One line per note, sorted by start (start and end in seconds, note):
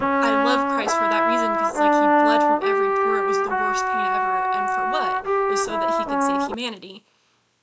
0.00 0.85 C#4
0.87 1.74 E4
1.74 2.61 D4
2.61 3.48 G4
3.50 5.24 F#4
5.24 5.68 G4
5.68 6.07 E4
6.07 6.50 C#4